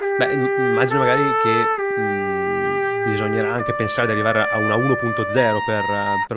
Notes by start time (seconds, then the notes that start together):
0.00 G4
0.89 A4
1.77 G4
3.57 D5
5.35 A#5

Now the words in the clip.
beh, immagino magari che mh, bisognerà anche pensare di arrivare a una 1.0 per, per